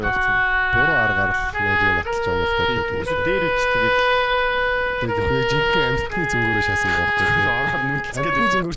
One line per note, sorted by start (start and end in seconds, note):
0.02 1.53 F#4
1.53 2.04 G#4
2.05 3.06 A#4
3.06 5.08 B4
5.08 6.09 A#4
6.10 8.13 G#4
8.16 8.63 C#5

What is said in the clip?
явуулсан. буруу аргаар л өөрийгөө нотолж байгаа юм л да Тийм. Үгүй дээр үч тэгэл тэг яг жинхэнэ амьтны зөнгөөрөө шаасан байгаа байхгүй те ороод нүнтцгээд Амьтны зөнгөр